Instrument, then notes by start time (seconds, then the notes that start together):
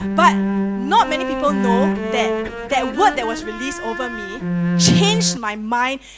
cello
0.00 G3
0.97 C4
1.47 G3
1.96 A3
2.47 A#3
2.70 C4
2.94 D4
3.20 D#4
3.42 F4
4.40 F3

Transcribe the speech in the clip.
But not many people know that that word that was released over me changed my mind